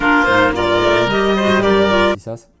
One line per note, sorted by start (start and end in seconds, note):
0.00 0.79 A#3
0.00 0.27 D4
0.00 0.53 F4
0.00 0.24 A#4
0.24 0.54 D#4
0.24 0.51 C5
0.54 1.08 F4
0.54 1.36 A#4
0.54 1.09 D5
0.82 1.06 A3
1.06 2.14 G3
1.06 1.37 G4
1.06 1.62 D#5
1.36 1.60 F#4
1.36 1.62 C5
1.60 1.87 G4
1.60 2.15 A#4
1.60 2.15 D5
1.89 2.15 F4